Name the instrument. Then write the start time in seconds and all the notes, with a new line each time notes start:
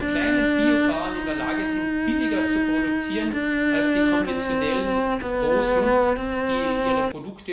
cello
0.00 D4
0.92 D#4
3.32 D4
4.25 C4
5.21 B3
6.16 C4